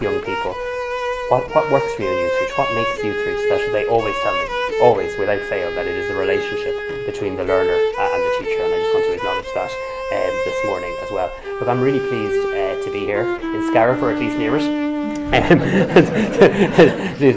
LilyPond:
\new Staff \with { instrumentName = "violin" } { \time 4/4 \tempo 4 = 121 gis'8 ais'8 b'2 ais'4 | c''4 cis''4 gis'2 | cis''4 b'8 a'8 gis'2~ | gis'2. a'4 |
b'4 a'4. b'8 c''4~ | c''2. g'4~ | g'2~ g'8 f'8 e'4 | d'1 | }